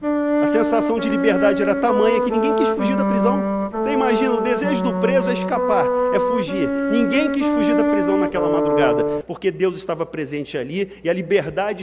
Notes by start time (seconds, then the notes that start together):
0.01 D4
0.96 C#4
1.85 B3
2.29 A3
2.77 G3
3.72 A3
4.62 F#3
5.52 B3
6.46 C#4
7.38 D4
8.32 D3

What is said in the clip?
A sensação de liberdade era tamanha que ninguém quis fugir da prisão. Você imagina, o desejo do preso é escapar, é fugir. Ninguém quis fugir da prisão naquela madrugada, porque Deus estava presente ali e a liberdade